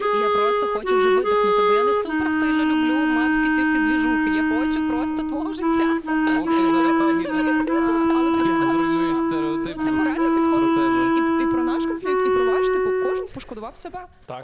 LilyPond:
\new Staff \with { instrumentName = "clarinet" } { \time 4/4 \tempo 4 = 145 gis'2 fis'4 gis'4~ | gis'4 dis'2.~ | dis'1~ | dis'4. e'4 dis'4 e'8~ |
e'4. dis'4 e'4.~ | e'2.~ e'8 dis'8~ | dis'8 e'2.~ e'8~ | e'4 fis'2. | }